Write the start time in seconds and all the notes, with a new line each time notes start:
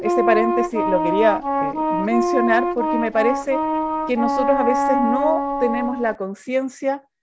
0.00 F4
0.71 D#4
1.39 C#4
1.73 D#4
2.07 F4
2.75 D#4
3.10 C#4
3.46 D#4
4.10 C#4